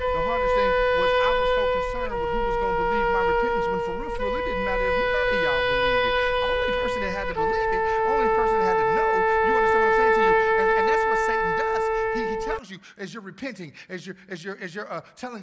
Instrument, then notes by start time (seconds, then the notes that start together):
oboe
0.00 B4
2.10 A#4
4.18 B4
7.35 A4